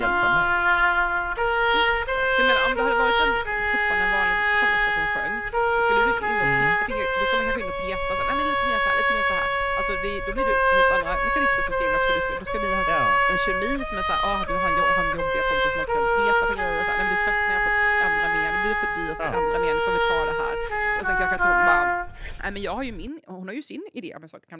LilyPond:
\new Staff \with { instrumentName = "oboe" } { \time 4/4 \tempo 4 = 87 f'2 ais'4 c''4 | ais'4 gis'2. | ais'4 gis'4 c''4 cis''4~ | cis''2. c''4 |
cis''4 c''4 cis''2 | dis''4 cis''4 c''4 ais'4 | gis'1 | ais'2 gis'8 fis'8 f'4 | }